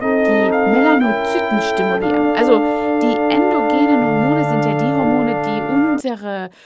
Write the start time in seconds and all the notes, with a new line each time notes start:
0.00 C4 D#4 A4 D#5
0.51 F5
1.00 C#4 E4 A#4 G5
1.53 A4
2.00 D4 F5
4.00 D3
5.03 D4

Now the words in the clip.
die Melanozyten stimulieren. Also die endogenen Hormone sind ja die Hormone, die unsere